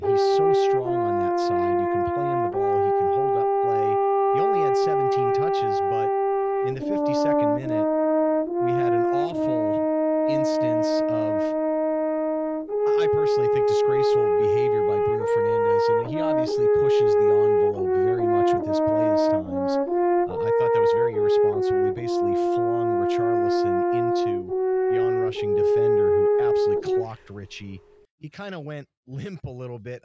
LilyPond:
\new Staff \with { instrumentName = "horn" } { \time 4/4 \tempo 4 = 71 g'4 f'2 g'4~ | g'1 | d'4 dis'4 f'4 dis'4~ | dis'2. gis'4~ |
gis'2 ais'4 dis'8 gis'8~ | gis'4 fis'8 f'8 dis'4 cis'8 f'8 | ais'4 gis'8 fis'8 f'2~ | f'4 fis'4 gis'4.~ gis'16 fis'16 | }